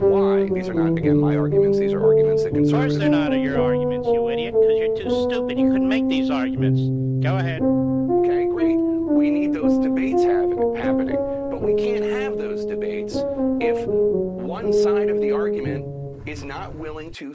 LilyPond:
\new Staff \with { instrumentName = "tuba" } { \time 4/4 \tempo 4 = 119 g4 fis8 e8 d4 g4 | a4 d4 d'8 c'8 b4 | ais4 a4 b4 c'4~ | c'4 c2 c'4 |
f'4 e'4 d'4 c'4 | f'4 ais8 c'8 cis'4 gis4~ | gis2 cis'8 c'8 ais8 gis8 | fis4 gis2 cis4 | }